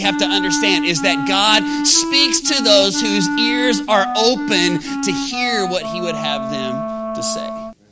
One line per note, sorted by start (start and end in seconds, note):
0.00 0.93 D4
0.93 1.41 C#4
1.46 1.90 D4
1.90 2.39 E4
2.41 2.89 C#4
2.90 3.86 D4
3.86 4.32 B3
4.32 4.81 D4
4.82 5.28 C#4
5.28 5.77 B3
5.79 7.73 A3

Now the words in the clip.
have to understand is that God speaks to those whose ears are open to hear what He would have them to say.